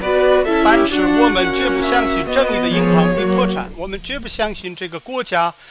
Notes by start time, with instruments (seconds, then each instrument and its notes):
0.00 cello B3, viola F#4, violin B4 D5
0.44 cello C#4, viola E4, violin A4 E5
0.68 violin G4
0.89 cello D4, viola D4, violin F#4 F#5
1.34 cello A#3, viola C#4
1.81 violin E5
2.26 cello B3, viola B3, violin D#5
2.69 cello F3, violin G#4 C#5
3.15 cello F#3, viola A#3, violin F#4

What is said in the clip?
但是我们绝不相信正义的银行会破产，我们绝不相信这个国家